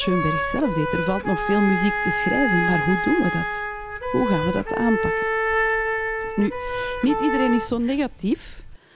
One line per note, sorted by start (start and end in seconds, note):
0.00 0.62 C#5
0.62 1.23 B4
1.23 4.00 G#4
4.00 4.63 B4
4.65 6.50 A4
6.50 7.07 B4
7.07 7.69 A4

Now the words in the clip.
Schoenberg zelf deed. Er valt nog veel muziek te schrijven, maar hoe doen we dat? Hoe gaan we dat aanpakken? Nu, niet iedereen is zo negatief.